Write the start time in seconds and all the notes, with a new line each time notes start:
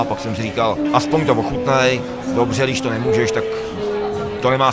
0.00 C#4
0.75 D4
1.51 B3
2.24 C4
3.02 A3
3.75 G#3